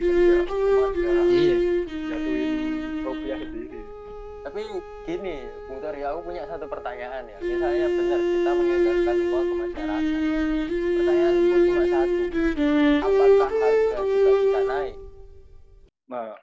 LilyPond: \new Staff \with { instrumentName = "viola" } { \time 4/4 \tempo 4 = 129 f'4 g'4 f'2 | dis'1 | gis'1~ | gis'1 |
f'1~ | f'4 dis'2 f'4~ | f'2~ f'8 e'8 d'4 | g'4 a'4 g'2 | }